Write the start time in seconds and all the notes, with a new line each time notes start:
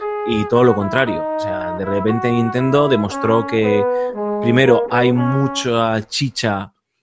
0.00 G#4
0.55 F#4
0.80 E4
1.04 D#4
1.82 E4
2.07 F#4
2.57 E4
3.09 C#4
3.62 B3
4.13 G#3
4.63 A#3
4.89 B3
5.16 C#4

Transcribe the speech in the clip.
Y todo lo contrario. O sea, de repente Nintendo demostró que primero hay mucha chicha